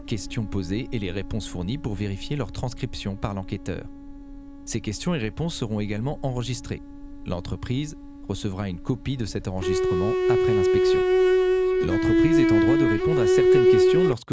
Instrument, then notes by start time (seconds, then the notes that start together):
viola
0.00 C#4
9.62 F#4
11.88 E4
12.99 F#4